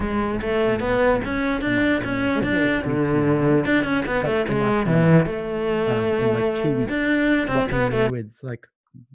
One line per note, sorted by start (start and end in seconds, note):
0.00 0.40 G#3
0.41 0.80 A3
0.80 1.20 B3
1.25 1.61 C#4
1.61 2.01 D4
2.04 2.43 C#4
2.43 2.83 D4
2.84 3.65 D3
3.65 3.84 D4
3.84 4.04 C#4
4.06 4.25 B3
4.25 4.45 A3
4.48 4.86 G#3
4.86 5.26 E3
5.26 6.88 A3
6.88 7.47 D4
7.47 7.67 C4
7.71 7.91 B3
7.91 8.10 A3